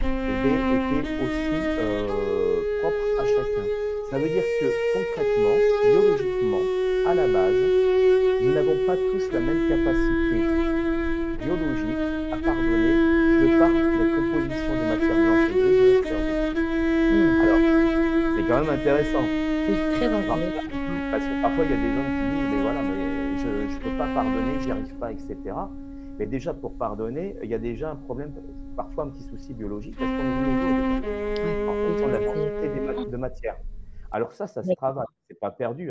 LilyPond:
\new Staff \with { instrumentName = "viola" } { \time 4/4 \tempo 4 = 58 c'4 dis'4 gis'2 | ais'4 gis'4 fis'2~ | fis'4 e'2 dis'4 | e'2 dis'8 e'8 fis'8 dis'8 |
e'2 dis'2 | cis'2. c'4 | cis'1~ | cis'4 c'4 gis2 | }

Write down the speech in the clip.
eh était aussi propre à chacun. Ça veut dire que concrètement, biologiquement, à la base, nous n'avons pas tous la même capacité biologique à pardonner de par la composition des matières blanches et grises de notre cerveau. Hmm. Alors, c'est quand même intéressant. Oui, très intéressant. Parce que parfois, il y a des gens qui disent, mais voilà, mais je ne peux pas pardonner, j'y arrive pas, etc. Mais déjà, pour pardonner, il y a déjà un problème, parfois un petit souci biologique, parce qu'on est inégaux déjà. en fonction de la densité des de matière. Alors ça, ça se travaille, c'est pas perdu.